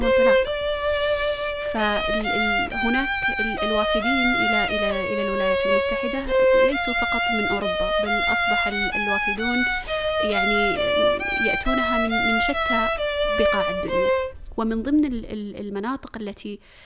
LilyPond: \new Staff \with { instrumentName = "violin" } { \time 4/4 \tempo 4 = 134 c''4 d''2. | dis''4 f''4 g''2 | dis''4 f''4. dis''8 cis''4~ | cis''2 c''4 f''4~ |
f''4 dis''4 f''4. fis''8 | gis''4 fis''4 dis''4 f''4 | d''4 g''4 e''4 f''4 | e''4 d''2 c''4 | }